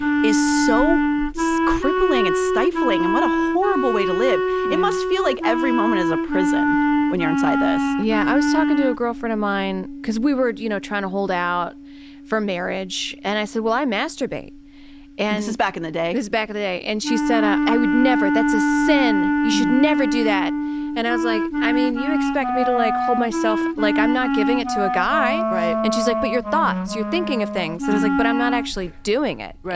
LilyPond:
\new Staff \with { instrumentName = "clarinet" } { \time 4/4 \tempo 4 = 67 d'4. e'8 fis'4 e'4 | fis'2 e'4 d'4 | cis'4 d'4 cis'2~ | cis'1~ |
cis'2. d'4~ | d'2.~ d'8 e'8 | d'8 cis'8 b4 e'8 d'8 cis'8 b8 | a4. gis16 fis16 gis4 cis'4 | }